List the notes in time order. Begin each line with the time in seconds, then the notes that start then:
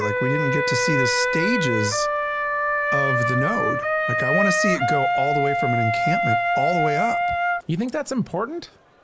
0.00 B4
1.91 D5
3.81 D#5
4.79 F5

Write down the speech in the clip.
Like we didn't get to see the stages of the node. Like I want to see it go all the way from an encampment all the way up. You think that's important?